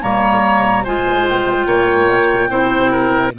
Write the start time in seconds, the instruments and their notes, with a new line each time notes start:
0.00 bassoon G3, clarinet A#3, oboe C#5, flute A#5
0.84 bassoon G#3, clarinet F4, oboe C5, flute G#5
1.28 flute G5
1.65 bassoon A#3, oboe C#5
2.49 bassoon C4, clarinet E4, oboe C5
2.91 oboe A#4